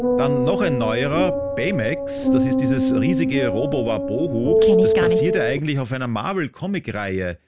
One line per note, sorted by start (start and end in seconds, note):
0.00 1.11 B3
1.15 2.23 C#4
2.23 3.33 C4
3.33 4.44 C#4
4.44 5.56 A3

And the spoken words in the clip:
Dann noch ein neuerer, Baymax, das ist dieses riesige Robo-Wabohu. Kenn ich das gar nicht. basiert ja eigentlich auf einer Marvel-Comic-Reihe.